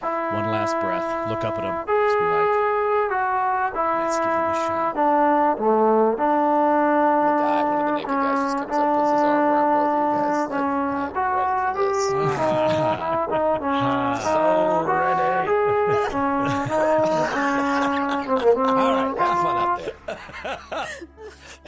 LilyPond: \new Staff \with { instrumentName = "trombone" } { \time 4/4 \tempo 4 = 97 e'2. gis'4~ | gis'4 fis'4 e'2 | d'4 a4 d'2~ | d'4 cis'4 d'2~ |
d'4 cis'4 fis'4 g'4 | dis'4 e'8 dis'8 cis'4 dis'4 | fis'4 gis'4 cis'4 dis'4 | cis'4. c'16 ais16 c'4 f'4 | }